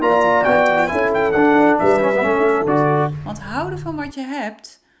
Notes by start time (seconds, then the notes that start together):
0.00 A#3 F4 D5 A#5
0.44 B3 F#4 G5
0.87 C#4 E4 A4 G#5
1.14 G5
1.32 D4 F#5
1.78 G3 B4 E5
2.01 C#4
2.14 B3
2.22 A3 C#4 A4
2.64 D3 F#4 D5